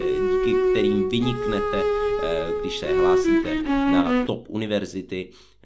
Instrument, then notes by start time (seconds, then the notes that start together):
viola
0.00 F#4
1.21 G#4
2.85 F#4
3.24 E4
3.44 D#4
3.65 C#4
4.05 B3